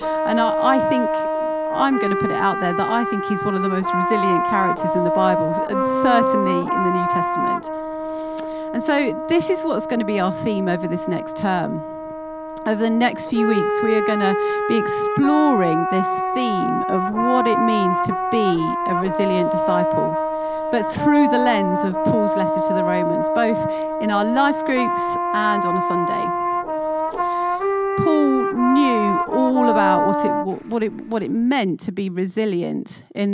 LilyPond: \new Staff \with { instrumentName = "trombone" } { \time 4/4 \tempo 4 = 63 dis'2 g'2 | f'4 dis'4 c'4 f'4 | dis'1~ | dis'2 gis'2 |
fis'2 f'4 fis'8 f'8 | dis'2 d'4 dis'4~ | dis'2 f'2 | dis'8 f'8 g'4 f'8. dis'16 d'4 | }